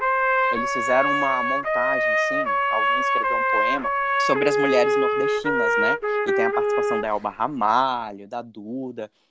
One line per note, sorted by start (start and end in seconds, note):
0.00 0.54 C5
0.54 1.63 C#5
1.64 2.45 D#5
2.45 3.23 C#5
3.23 3.78 C5
3.83 4.34 C#5
4.34 5.43 G#4
5.44 5.99 A#4
6.02 6.27 G#4
6.27 6.52 G4
6.52 7.07 G#4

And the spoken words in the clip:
Eles fizeram uma montagem, assim, alguém escreveu um poema sobre as mulheres nordestinas, né? E tem a participação da Elba Ramalho, da Duda.